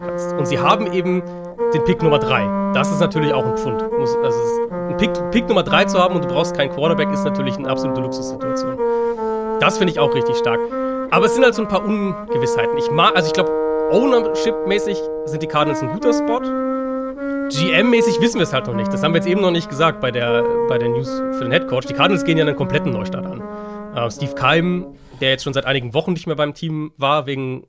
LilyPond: \new Staff \with { instrumentName = "bassoon" } { \time 4/4 \tempo 4 = 77 f2 ais8 a8 g4 | a4 ais4 f4~ f16 g8 f16~ | f8. g4 c4 c'8 ais8 a16~ | a8. ais4 c'8 ais8 gis4 ais16~ |
ais8. dis2.~ dis16 | dis'8 d'8 c'4 cis'8 c'8 ais8 gis8 | g4 gis4 ais4 c'4 | cis'4 fis4 gis4 cis4 | }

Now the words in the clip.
kannst. Und sie haben eben den Pick Nummer 3. Das ist natürlich auch ein Pfund. Also ein Pick, Pick Nummer 3 zu haben und du brauchst keinen Quarterback, ist natürlich eine absolute Luxussituation. Das finde ich auch richtig stark. Aber es sind halt so ein paar Ungewissheiten. Ich mag, also ich glaube, Ownership-mäßig sind die Cardinals ein guter Spot. GM-mäßig wissen wir es halt noch nicht. Das haben wir jetzt eben noch nicht gesagt bei der, bei der News für den Head Coach. Die Cardinals gehen ja einen kompletten Neustart an. Uh, Steve Keim, der jetzt schon seit einigen Wochen nicht mehr beim Team war, wegen